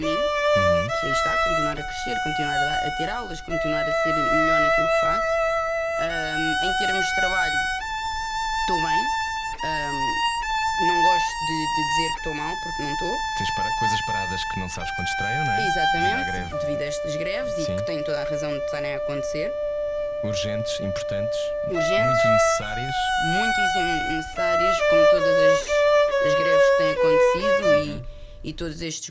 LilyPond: \new Staff \with { instrumentName = "violin" } { \time 4/4 \tempo 4 = 69 d''4 e''4 fis''2 | e''2. fis''4~ | fis''4 a''2 ais''4 | a''4 ais''4 a''2~ |
a''4 g''2 d''4~ | d''1~ | d''4 e''4 fis''2 | e''8 d''8 cis''8 d''8 cis''4 b'8 cis''16 d''16 | }